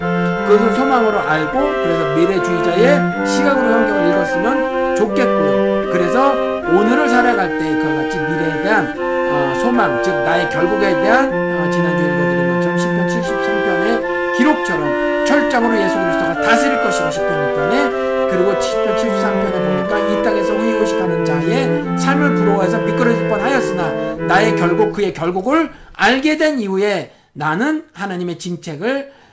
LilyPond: <<
  \new Staff \with { instrumentName = "clarinet" } { \time 4/4 \tempo 4 = 77 f''2 e''4 f''4~ | f''8 g''2 d''4 dis''8~ | dis''8 f''4 g''2 a''8~ | a''8 g''2 a''4.~ |
a''4 g''4 a''4 ais''4 | a''8 g''8 f''4 g''8 f''8 e''4~ | e''4 d''4 c''4 b'4 | a'4 c''2 b'4 | }
  \new Staff \with { instrumentName = "horn" } { \time 4/4 c''1 | b'8 c''8 d''8 c''4 b'4 c''8~ | c''8 ais'2. c''8~ | c''8 d''4 c''2~ c''8~ |
c''2. d''4 | e''4 d''2 c''4~ | c''4. b'4 a'4 gis'8 | a'2. gis'4 | }
  \new Staff \with { instrumentName = "clarinet" } { \time 4/4 a'2 g'4 f'4 | d'4. dis'8 f'8 g'4.~ | g'8 f'4 dis'2 f'8~ | f'4. e'4 f'4.~ |
f'4 g'4 f'2 | e'4 a'4 g'2 | a'4. e'2~ e'16 d'16 | c'8 d'8 e'4 fis'8 a8 e'4 | }
  \new Staff \with { instrumentName = "cello" } { \time 4/4 f8 g8 a8 ais8 c'8 ais8 a8 f8 | g8 a8 b8 c'4 g4 c'8~ | c'8 d'4 dis'4 d'4 c'8~ | c'8 ais4 c'4 f4.~ |
f4 e'4 f'4 d'4 | cis'4 d'8 c'8 b4 c'8 b8 | a8 g8 fis8 gis8 a4 e4 | f4 e4 dis4 e4 | }
>>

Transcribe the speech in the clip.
그것을 소망으로 알고 그래서 미래주의자의 시각으로 성경을 읽었으면 좋겠고요. 그래서 오늘을 살아갈 때 그와 같이 미래에 대한 어, 소망, 즉 나의 결국에 대한 어, 지난주에 읽어드린 것처럼 10편 73편의 기록처럼 철장으로 예수 그리스도가 다스릴 것이고 10편 2편에 그리고 10편 73편에 보니까 이 땅에서 후이호식하는 자의 삶을 부러워해서 미끄러질 뻔하였으나 나의 결국 그의 결국을 알게 된 이후에 나는 하나님의 징책을